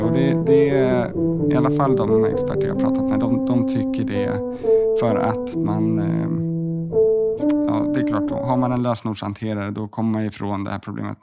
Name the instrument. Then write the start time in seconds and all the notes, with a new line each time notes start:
tuba
0.00 E3
0.45 A3
0.69 G3
0.89 F#3
1.15 E3
1.38 D3
1.84 G3
2.07 A3
2.31 B3
2.53 G3
2.74 C4
4.13 B3
4.63 A3
5.07 B3
5.52 E3
6.92 A3
7.39 D4
8.28 C#4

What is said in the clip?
Och det, det är i alla fall de experter jag har pratat med, de, de tycker det för att man eh, Ja, det är klart, har man en lösenordshanterare då kommer man ifrån det här problemet